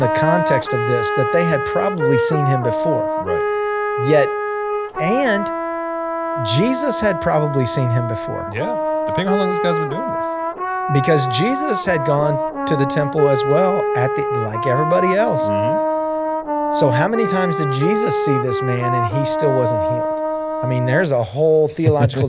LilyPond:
\new Staff \with { instrumentName = "trombone" } { \time 4/4 \tempo 4 = 91 dis'4 gis'2 ais'8 fis'8 | dis'4 gis'2~ gis'8 fis'8 | e'1~ | e'4 dis'4 gis'4 e'4 |
fis'2 e'8 dis'8 cis'4 | gis'2 f'4 dis'4~ | dis'4 d'4 g'4 gis'4 | g'8 f'8 dis'2. | }